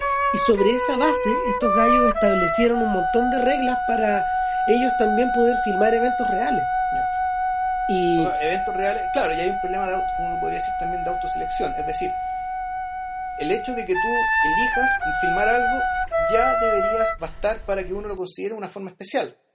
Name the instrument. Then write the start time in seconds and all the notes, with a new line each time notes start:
flute
0.00 C#5
0.56 B4
1.60 D5
2.14 E5
2.71 F#5
13.93 A5
14.72 G5
15.00 F#5
16.10 E5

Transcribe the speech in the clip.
Y sobre esa base, estos gallos establecieron un montón de reglas para ellos también poder filmar eventos reales. Ya. Y eventos reales, claro, y hay un problema, de, como uno podría decir también, de autoselección. Es decir, el hecho de que tú elijas filmar algo ya deberías bastar para que uno lo considere una forma especial.